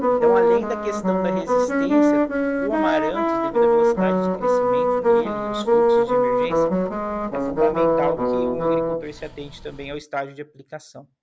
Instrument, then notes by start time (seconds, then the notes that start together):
bassoon
0.00 B3
0.19 A#3
0.60 G#3
1.02 F#3
1.46 B3
1.67 C#4
1.88 D4
2.28 C#4
2.71 D#4
3.13 E4
3.52 A#3
3.96 F#3
4.39 B3
5.03 A#3
5.23 G#3
5.65 A#3
6.06 B3
6.49 E3
6.69 F#3
6.89 G#3
7.30 C#3
7.55 D#3
7.72 E3
8.16 B2
8.57 E3